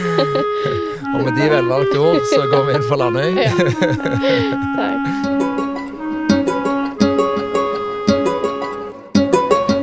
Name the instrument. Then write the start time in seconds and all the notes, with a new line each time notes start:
clarinet
0.00 G#4
0.99 C#4
1.23 D#4
1.48 F4
1.73 G4
1.99 G#4
2.97 F4
3.18 F#4
3.48 F4
3.72 D#4
3.96 C#4
5.95 D#4
6.44 C#4
6.95 G#4